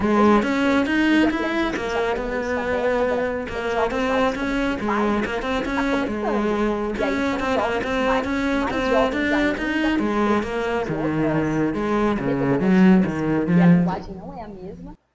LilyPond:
\new Staff \with { instrumentName = "cello" } { \time 4/4 \tempo 4 = 138 gis4 cis'4 dis'4 e'4 | ais4 b2. | ais4 c'4 cis'4 gis4 | ais8 c'8 cis'4 gis2 |
cis'4 c'8 ais8 c'4 cis'4 | c'4 d'4 dis'4 gis4 | ais4 dis2 gis4 | cis4 fis4 dis4 f4 | }